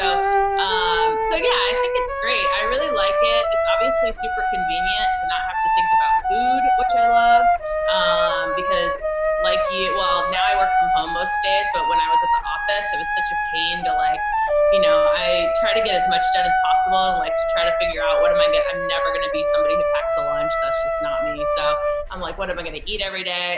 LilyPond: \new Staff \with { instrumentName = "flute" } { \time 4/4 \tempo 4 = 87 g'4 a'4 b'4 cis''4 | d''4 e''4 fis''2 | a''4 fis''4 f''4 dis''4 | cis''4 dis''4 cis''4 fis''4 |
gis''4 ais''4 gis''2 | fis''8 gis''16 a''16 d''4 e''4 fis''4~ | fis''4 e''4 d''4 cis''4 | d''4 e''2 d''4 | }